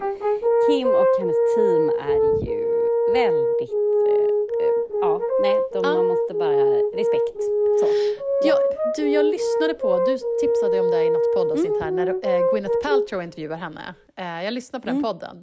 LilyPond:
\new Staff \with { instrumentName = "horn" } { \time 4/4 \tempo 4 = 147 g'8 gis'8 ais'4 c''4 ais'4~ | ais'4 a'4 ais'2~ | ais'4 gis'2 ais'4 | gis'8. ais'16 c''4 ais'4. gis'8~ |
gis'4 ais'4 gis'2 | cis''4. dis''8 gis'4 ais'4 | c''4 ais'2.~ | ais'8 gis'8 fis'4 c''4 ais'8 gis'8 | }